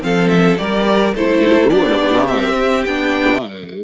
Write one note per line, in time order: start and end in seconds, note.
0.00 0.58 F3
0.00 0.57 C4
0.00 0.60 A4
0.00 0.28 F5
0.28 0.56 E5
0.57 1.13 G3
0.57 1.14 G4
0.57 1.14 A#4
0.57 1.14 D5
1.13 1.70 A3
1.13 1.71 E4
1.13 1.71 A4
1.13 1.69 C5
1.69 2.28 B3
1.69 2.27 D4
1.69 3.39 G4
1.69 2.25 D5
2.27 2.84 C4
2.27 2.85 C4
2.27 2.84 E5
2.85 3.39 B3
2.85 3.39 D4
2.85 3.39 G5